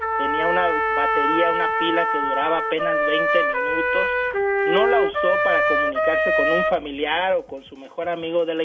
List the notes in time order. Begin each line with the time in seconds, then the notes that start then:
0.00 A4
2.77 D5
3.53 B4
4.33 G4
5.14 D5
5.95 D#5